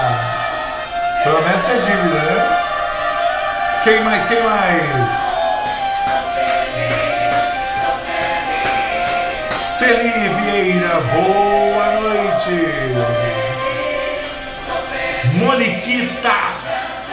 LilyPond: \new Staff \with { instrumentName = "flute" } { \time 4/4 \tempo 4 = 135 dis''2 f''4 cis''4 | dis''4 f''4 dis''2 | f''2. g''4 | gis''4 g''4 f''4 dis''4 |
f''4 g''4 gis''4 g''4 | f''4 dis''8 f''2~ f''8 | dis''2 f''4 dis''4~ | dis''4 d''4 c''2 | }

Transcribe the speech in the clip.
Promessa é dívida, né? Quem mais? Quem mais? Celi Vieira, boa noite. Moniquita,